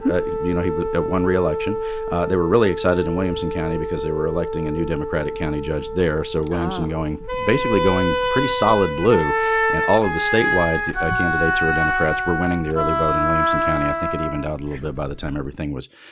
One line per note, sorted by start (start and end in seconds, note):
0.00 7.27 A4
7.27 9.09 B4
9.10 10.00 A4
10.02 10.93 G#4
10.93 12.74 F#4
12.74 14.55 E4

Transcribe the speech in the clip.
Uh, you know, he was at one reelection. Uh, they were really excited in Williamson County because they were electing a new Democratic county judge there. So Williamson Ah. going basically going pretty solid blue, and all of the statewide uh, candidates who were Democrats were winning the early vote in Williamson County. I think it evened out a little bit by the time everything was